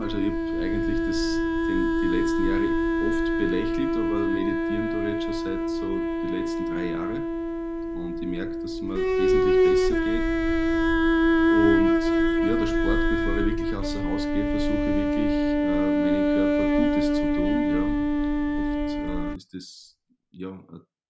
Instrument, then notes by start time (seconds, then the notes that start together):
viola
0.00 E4
8.95 F#4
9.91 E4
13.79 D4